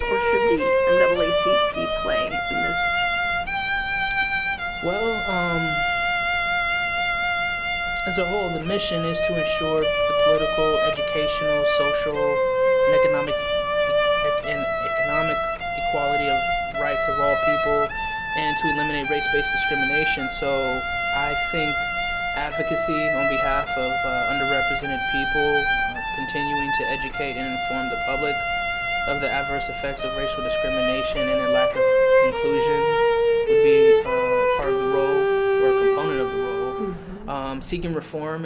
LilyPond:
\new Staff \with { instrumentName = "violin" } { \time 4/4 \tempo 4 = 52 ais'8 c''8 d''8 dis''8 f''4 g''4 | f''2.~ f''8 dis''8~ | dis''8 d''8 dis''8 d''4 c''4 d''8~ | d''8 e''4 f''4 e''4 a''8~ |
a''8 g''4 f''2 e''8~ | e''8 f''4 g''4 a''4 f''8~ | f''2 dis''4 d''8 c''8 | ais'4 a'8 b'8 g'2 | }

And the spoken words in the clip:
or should the NAACP play in this? Well, um, as a whole, the mission is to ensure the political, educational, social, and economic and economic equality of rights of all people, and to eliminate race-based discrimination. So I think advocacy on behalf of uh, underrepresented people, uh, continuing to educate and inform the public of the adverse effects of racial discrimination and the lack of inclusion would be uh, part of the role or a component of the role. Mm-hmm. Um, seeking reform